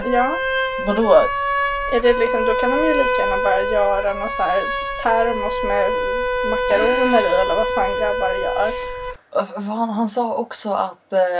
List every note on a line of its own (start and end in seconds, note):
0.00 1.01 C5
1.01 2.02 C#5
2.03 4.06 B4
4.06 5.06 C#5
5.06 9.13 B4